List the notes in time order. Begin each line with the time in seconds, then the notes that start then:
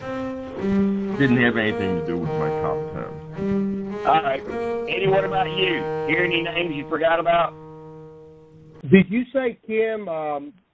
0.00 C4
0.59 G3
1.12 G#3
1.68 A#3
2.24 D#3
3.35 G3
3.90 G#3
4.50 A#3
5.04 D#3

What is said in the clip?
didn't have anything to do with my top ten. All right. Eddie, what about you? Hear any names you forgot about? Did you say Kim, um,